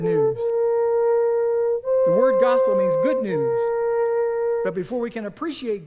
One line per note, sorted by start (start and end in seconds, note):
0.00 0.35 A4
0.35 1.83 A#4
1.83 3.28 C5
3.28 4.76 A#4